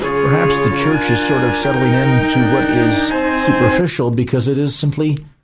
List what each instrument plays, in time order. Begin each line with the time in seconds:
0.00 cello C#3 F4, violin G#4, trumpet C#5
0.78 violin A#4
0.92 cello D4, trumpet G#5
1.63 cello D#4, trumpet G5
2.38 cello D4
3.08 cello C4, violin C5, trumpet G#5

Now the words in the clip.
perhaps the church is sort of settling into what is superficial because it is simply,